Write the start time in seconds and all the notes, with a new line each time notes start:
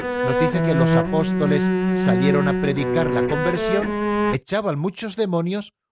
0.00 B3
0.52 E3
1.05 F#3
2.76 B2
3.32 B3
3.55 A3
3.84 G#3